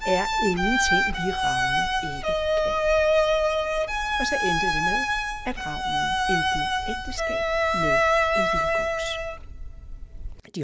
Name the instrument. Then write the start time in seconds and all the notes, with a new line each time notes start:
violin
0.00 A5
0.57 G5
1.14 F#5
2.23 D#5
3.87 G#5
5.56 F#5
7.17 E5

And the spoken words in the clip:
er ingenting, vi ravne ikke kan. Og så endte det med, at ravnen indgik ægteskab med en vildgås. De